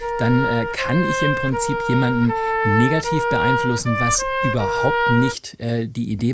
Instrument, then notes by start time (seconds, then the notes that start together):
oboe
0.00 A#4
0.77 C5
1.52 A#4
2.27 A4
3.03 A#4
3.85 D5
4.18 C5
4.58 A#4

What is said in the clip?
dann äh, kann ich im Prinzip jemanden negativ beeinflussen, was überhaupt nicht äh, die Idee